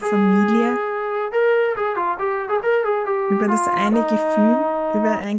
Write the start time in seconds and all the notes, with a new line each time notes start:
0.01 G#4
1.32 A#4
1.76 G#4
1.96 F4
2.19 G4
2.48 G#4
2.63 A#4
2.84 G#4
3.05 G4
3.48 F4
3.92 D#4